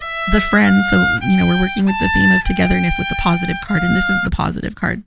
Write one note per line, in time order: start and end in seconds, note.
0.00 0.60 E5
0.64 1.20 F5
1.20 1.81 G5
1.86 2.44 A5
2.44 3.67 G5
3.67 4.29 F5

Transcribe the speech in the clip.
the friends. So, you know, we're working with the theme of togetherness with the positive card, and this is the positive card.